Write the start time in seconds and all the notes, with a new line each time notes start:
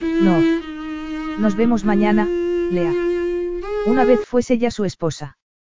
0.01 E4
0.60 D#4
1.84 F4
3.62 G#4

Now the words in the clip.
no. Nos vemos mañana, Lea. Una vez fuese ya su esposa.